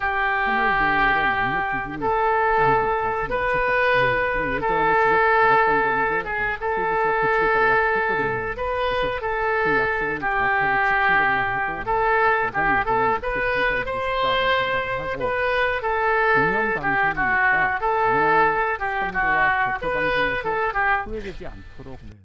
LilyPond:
\new Staff \with { instrumentName = "oboe" } { \time 4/4 \tempo 4 = 91 g'2. a'4~ | a'4 b'2 a'4~ | a'4. gis'8 a'2~ | a'4 b'4 a'4. g'8~ |
g'2 a'4 g'8 a'8 | b'4 c''2 b'4 | a'4. g'8 fis'4 a'4~ | a'8 g'8 fis'4 b'4 a'8 g'8 | }